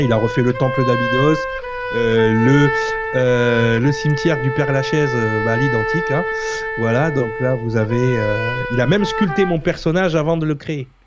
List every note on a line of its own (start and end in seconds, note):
0.00 0.53 B4
0.53 1.62 C5
1.62 2.15 B4
2.15 3.25 A4
3.26 3.80 B4
3.82 7.88 A4
7.88 8.98 B4
8.99 9.26 A4
9.27 9.54 G4